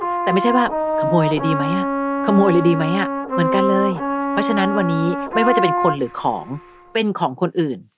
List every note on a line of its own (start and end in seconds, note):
0.00 0.66 F4
0.70 1.35 D#4
1.38 3.28 C#4
3.28 3.94 C4
3.98 5.30 C#4
5.32 5.98 F4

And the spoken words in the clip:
แต่ไม่ใช่ว่าขโมยเลยดีไหมอะขโมยเลยดีไหมอะเหมือนกันเลยเพราะฉะนั้นวันนี้ไม่ว่าจะเป็นคนหรือของเป็นของคนอื่น